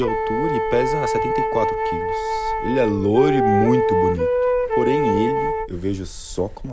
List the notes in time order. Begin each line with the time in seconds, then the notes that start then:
0.00 B4
0.07 A4
3.14 G4
3.64 A4
4.17 B4
4.68 A4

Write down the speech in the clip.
altura e pesa 74 quilos. Ele é loiro e muito bonito. Porém, ele eu vejo só como